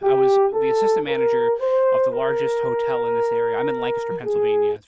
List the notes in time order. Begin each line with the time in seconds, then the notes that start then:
0.01 G4
0.52 A4
1.07 A#4
1.59 C5
2.11 A#4
4.23 G#4